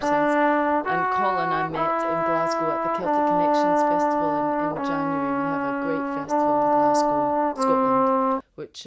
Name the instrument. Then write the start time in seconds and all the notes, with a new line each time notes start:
trombone
0.01 D4
0.84 F#4
1.76 E4
3.03 D4
4.76 C#4
6.27 D4
7.56 C4